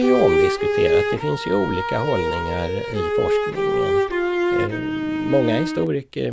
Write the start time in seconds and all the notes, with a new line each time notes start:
0.01 G4
0.58 G#4
1.18 A#4
2.94 G#4
3.55 G4
4.11 F4
4.70 D#4